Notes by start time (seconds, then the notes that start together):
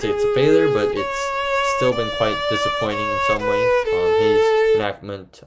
0.00 G#4
0.95 C#5
1.91 D5
2.90 C#5
3.39 B4
3.84 A4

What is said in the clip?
say it's a failure, but it's still been quite disappointing in some ways. Um, his enactment